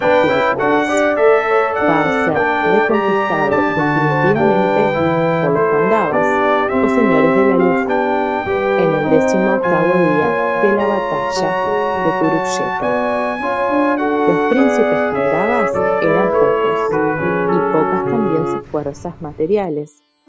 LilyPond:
<<
  \new Staff \with { instrumentName = "trumpet" } { \time 4/4 \tempo 4 = 103 g''4 fis''4 e''4 fis''4 | g''4 ais''4 a''4. g''8~ | g''4. c''4 d''4 e''8~ | e''4 f''8 g''2~ g''8~ |
g''8 gis''2 ais''4.~ | ais''4 a''4 gis''2 | fis''2 e''4 d''4 | cis''4 b'4 a'4 gis'4 | }
  \new Staff \with { instrumentName = "horn" } { \time 4/4 b'4 a'8 d''4 cis''8 d''4~ | d''2. c''8 b'8~ | b'4. a'4 g'4.~ | g'2~ g'8 b'4 c''8~ |
c''4. cis''2~ cis''8~ | cis''2 d''4 cis''4 | a'4 d''4 cis''4. b'8~ | b'8 a'4 gis'4 fis'4 f'8 | }
  \new Staff \with { instrumentName = "trombone" } { \time 4/4 d'8 e'8 fis'8 g'8 a'2 | d'4 g'4. fis'4 d'8~ | d'8 e'2 d'4 c'8~ | c'4. d'4 g'4 dis'8~ |
dis'8 f'2. fis'8~ | fis'2. f'4 | fis'4 gis'2 a'8 e'8~ | e'4 fis'8 cis'2~ cis'8 | }
  \new Staff \with { instrumentName = "tuba" } { \time 4/4 b8 cis'8 d'4 a4 d'8 c'8 | ais8 a8 g4 d'8 d4 g8~ | g8 e4 a4 b4 c'8~ | c'4. b4 g4 c'8~ |
c'8 f4 ais4 gis4 fis8 | gis8 fis4. b4 cis'8 d'8~ | d'4 b4 cis'4 fis8 gis8 | a4 dis8 f8 fis4 cis4 | }
>>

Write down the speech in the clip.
espirituales va a ser reconquistado definitivamente por los Pandavas o señores de la luz en el décimo octavo día de la batalla de Kurukshetra. Los príncipes Pandavas eran pocos y pocas también sus fuerzas materiales